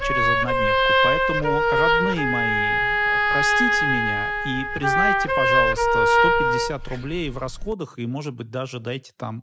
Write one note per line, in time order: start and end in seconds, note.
0.00 0.46 C#5
0.46 1.42 C5
1.43 2.15 A#4
2.16 4.80 G#4
4.82 5.27 G4
5.27 5.75 C5
5.76 6.72 A#4